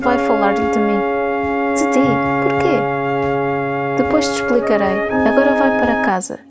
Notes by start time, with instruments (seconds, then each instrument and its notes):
0.00 tuba C#4, trombone C#4, horn G#4, trumpet F5
2.03 tuba C#3
4.08 tuba C#4
4.61 trumpet D#5
5.09 tuba C4, trombone D#4, trumpet G#5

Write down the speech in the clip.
vai falar-lhe de mim. De ti? Porquê? Depois te explicarei. Agora vai para casa.